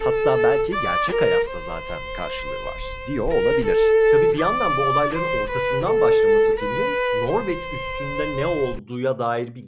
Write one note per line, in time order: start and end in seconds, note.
0.00 0.72 A4
0.72 1.08 D5
1.11 1.46 A#4
1.46 3.29 C5
3.30 3.63 A#4
3.63 4.36 A4
4.37 5.10 D5
5.14 5.47 C5
5.47 5.84 B4
5.86 6.57 A4
6.57 7.28 B4
7.28 8.74 C5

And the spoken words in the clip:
Hatta belki gerçek hayatta zaten karşılığı var diyor olabilir. Tabii bir yandan bu olayların ortasından oradan başlaması filmin Norveç üssünde ne olduğuya dair bir